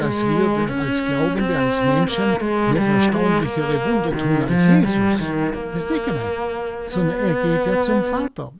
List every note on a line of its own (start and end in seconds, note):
0.00 0.68 G#3
0.68 1.37 C#4
1.39 2.08 C4
2.08 2.40 A#3
2.40 2.74 G#3
2.78 3.12 G3
3.12 3.42 G#3
3.42 4.11 A#3
4.13 4.48 D#3
4.48 4.83 F3
4.84 5.18 G3
5.19 5.53 D#3
5.53 6.91 A#3
6.91 8.28 B3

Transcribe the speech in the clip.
dass wir als Glaubende, als Menschen noch erstaunlichere Wunder tun als Jesus. Das ist nicht gemeint sondern er geht ja zum Vater